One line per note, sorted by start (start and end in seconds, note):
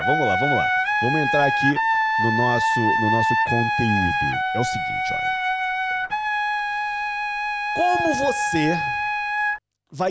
0.00 0.85 F#5
0.85 1.72 G#5
1.75 3.47 A5
3.47 4.32 G#5
4.32 6.06 F#5
6.10 9.58 G#5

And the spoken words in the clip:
vamos lá, vamos lá. Vamos entrar aqui no nosso, no nosso conteúdo. É o seguinte, olha. Como você vai